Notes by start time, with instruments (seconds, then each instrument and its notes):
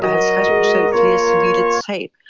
0.00 tuba F#3, trombone F#4, horn A#4, trumpet D#5
0.47 tuba G#3
0.91 tuba A#3, trombone F4, trumpet C#5